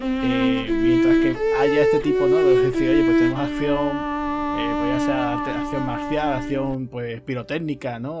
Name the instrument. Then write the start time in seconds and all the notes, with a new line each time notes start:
viola
0.00 C4
0.67 E4
1.34 A4
2.03 F#4
2.74 E4
3.34 D4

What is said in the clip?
Eh, mientras que haya este tipo, ¿no? Es decir, oye, pues tenemos acción, eh, pues ya sea acción marcial, acción pues pirotécnica, ¿no?